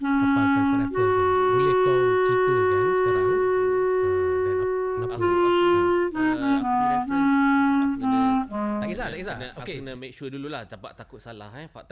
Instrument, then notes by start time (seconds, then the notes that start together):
clarinet
0.00 C#4
0.90 F#4
5.18 F4
6.11 D#4
6.37 C#4
6.59 B3
7.05 C#4
7.98 C4
8.47 G#3